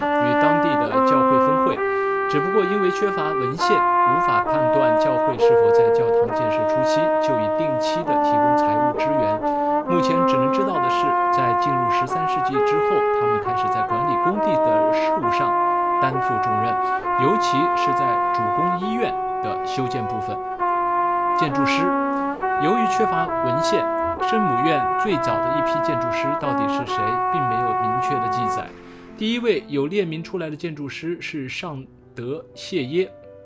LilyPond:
\new Staff \with { instrumentName = "trombone" } { \time 4/4 \tempo 4 = 67 d'4 c'4 g'2 | f'4 dis'4 ais4 dis'4~ | dis'4 d'4 dis'8 d'8 c'4 | f'4. fis'8 gis'4 fis'8 f'8 |
dis'4 f'4 fis'4 f'4~ | f'4 fis'2 f'4 | cis'4 fis'4 e'4 fis'4 | e'4. cis'8 fis'2 | }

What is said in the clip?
与当地的教会分会。只不过因为缺乏文献，无法判断教会是否在教堂建设初期就已定期的提供财务支援。目前只能知道的是，在进入十三世纪之后，他们开始在管理工地的事务上担负重任，尤其是在主攻医院的修建部分。建筑师，由于缺乏文献，圣母院最早的一批建筑师到底是谁，并没有明确的记载。第一位有列明出来的建筑师是尚德谢耶，